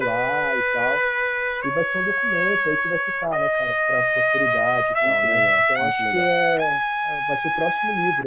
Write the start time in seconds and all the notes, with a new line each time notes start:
0.00 B4
1.62 C#5
3.31 D#5
4.94 E5
5.75 F#5
6.59 G#5